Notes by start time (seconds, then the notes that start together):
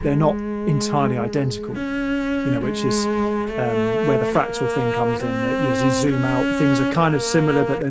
0.02 G#3
1.75 C#4
2.61 G#3
3.48 A3
4.37 A#3
5.20 C4
6.09 C#4
6.94 A#3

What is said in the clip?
they're not entirely identical, you know, which is um, where the fractal thing comes in that as you zoom out, things are kind of similar, but they're